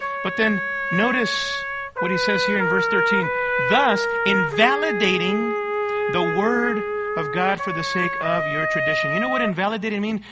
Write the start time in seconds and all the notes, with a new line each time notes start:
0.00 C#5
1.96 B4
2.59 A#4
3.22 B4
3.87 A#4
4.52 G#4
7.58 C#5
8.22 D#5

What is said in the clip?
but then Notice what he says here in verse 13. Thus, invalidating the word of God for the sake of your tradition. You know what invalidating means?